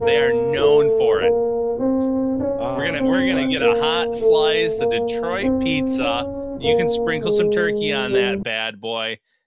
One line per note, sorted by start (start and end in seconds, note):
0.00 0.59 A#3
0.59 1.19 A3
1.20 1.78 A#3
1.78 2.38 C4
2.39 2.98 C#4
2.98 3.58 C4
3.60 4.20 A#3
4.20 4.78 A3
4.78 5.38 A#3
5.42 5.99 C4
5.99 6.59 C#4
6.63 7.21 A#3
7.21 8.09 G#3
8.09 8.39 G3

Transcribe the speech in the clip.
They are known for it. Um, we're gonna we're gonna got- get a hot slice of Detroit pizza. You can sprinkle some turkey on that bad boy.